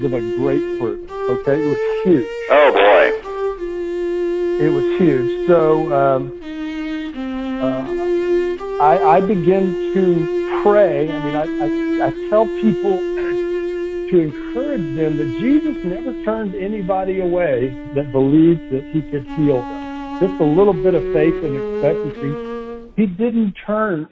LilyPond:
\new Staff \with { instrumentName = "viola" } { \time 4/4 \tempo 4 = 84 f'4. g'8 a'4 ais'4 | a'8 g'8 f'2.~ | f'4 dis'4 c'4 f'4 | g'4 f'2~ f'8 d'8 |
e'4 f'2. | e'2. d'4~ | d'2. cis'4~ | cis'4 fis4 gis4 ais4 | }